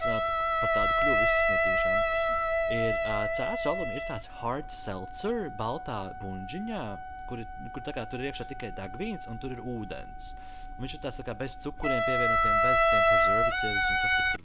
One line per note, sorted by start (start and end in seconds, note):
0.00 4.23 E5
4.23 11.83 F#5
11.83 13.51 E5
13.51 14.35 F#5